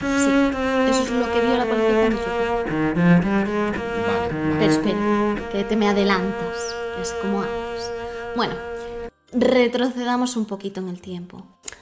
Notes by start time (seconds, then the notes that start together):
0.01 C#4
0.52 C4
1.07 A#3
1.61 A3
2.11 A#3
2.69 D#3
2.95 F3
3.22 G3
3.46 G#3
3.76 A#3
4.30 D#3
4.83 G#3
5.38 A#3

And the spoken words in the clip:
Sí, eso es lo que vio la policía cuando llegó. Vale, vale. Pero espera, que te me adelantas. Ya sé cómo haces. Bueno, retrocedamos un poquito en el tiempo.